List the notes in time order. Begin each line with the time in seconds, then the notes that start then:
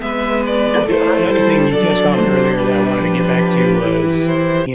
0.00 G#3 B3 B4 E5
0.46 D5
0.85 A3 E4 A4 C5
1.29 G3
1.70 F#3 D4 D5
2.13 C5
2.55 G3 G4 B4
3.00 F3
3.82 E3 E4
4.26 C5